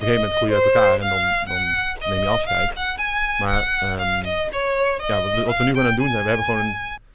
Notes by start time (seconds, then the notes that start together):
0.00 D#5
0.49 C5
1.01 F5
1.46 F#5
2.01 D#5
2.46 F5
2.76 F#5
2.97 G#5
3.46 F#5
3.98 F5
4.24 D#5
4.52 C#5
4.99 D#5
5.48 F5
5.75 G5
5.99 G#5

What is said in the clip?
een gegeven moment groei je uit elkaar en dan, dan neem je afscheid. Maar um, ja, wat, wat, we nu gewoon aan doen zijn, we hebben gewoon een,